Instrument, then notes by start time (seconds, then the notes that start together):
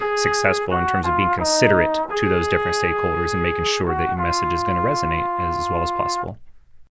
trombone
0.00 G#4
0.70 F#4
1.04 F4
1.39 D#4
2.10 G#4
3.86 F#4
4.18 F4